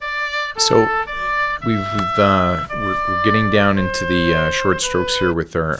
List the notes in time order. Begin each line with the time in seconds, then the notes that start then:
0.00 D5
0.55 A4
1.06 D5
1.61 E5
2.68 D5
3.75 C5
4.81 B4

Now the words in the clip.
So we've, we've uh, we're, we're getting down into the uh, short strokes here with our,